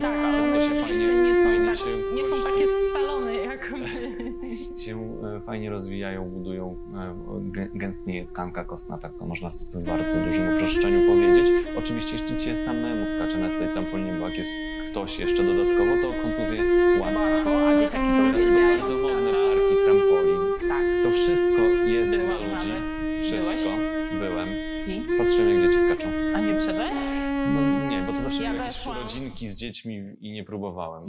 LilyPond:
\new Staff \with { instrumentName = "viola" } { \time 4/4 \tempo 4 = 67 d'4 f'4 g'2 | f'1~ | f'2. dis'4 | f'4 dis'2.~ |
dis'4 f'4 dis'8 f'8 dis'8 d'8 | c'8 f'8 g'2 f'4~ | f'4 dis'2. | f'4 dis'4 cis'2 | }